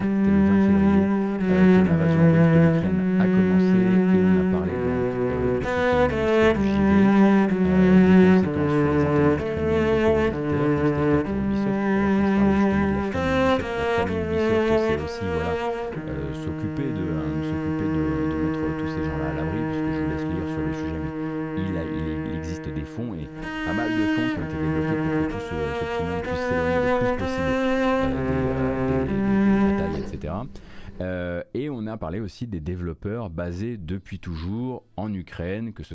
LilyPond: \new Staff \with { instrumentName = "cello" } { \time 4/4 \tempo 4 = 64 g4. fis8 e4 fis4~ | fis4 b,4 b8 a8 g4 | fis4 d4 a4 d4 | g2 c'8 ais8 a4 |
ais4 dis2.~ | dis1~ | dis4 dis'4 dis4 ais4 | b4 c'4 c4 g4 | }